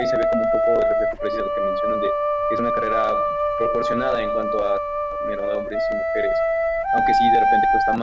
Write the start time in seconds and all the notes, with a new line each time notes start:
0.00 E5
1.18 D5
5.71 E5
6.83 G5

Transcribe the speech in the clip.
ahí se ve como un poco el reflejo preciso de lo que mencionan de que es una carrera proporcionada en cuanto a de hombres y mujeres. Aunque sí, de repente cuesta